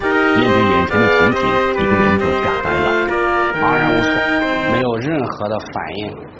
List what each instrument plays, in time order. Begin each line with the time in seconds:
0.00 cello D#4, horn G4, trumpet A#4, oboe D#5
0.43 cello C4, trumpet C5
0.89 cello B3, horn G#4, trumpet D5, oboe F5
1.30 cello C4, horn G4, trumpet C5, oboe D#5
1.74 cello G3, trumpet B4, oboe D5
2.19 cello C4, trumpet C5, oboe D#5
2.45 cello A#3
2.63 cello A3, horn F4, oboe F5
3.08 cello A#3, trumpet A#4, oboe D5
3.53 cello D#3, horn D#4, oboe G5
3.98 cello D#4
4.40 cello C4, trumpet C5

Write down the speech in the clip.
面对眼前的情景，几个人都吓呆了，茫然无措，没有任何的反应，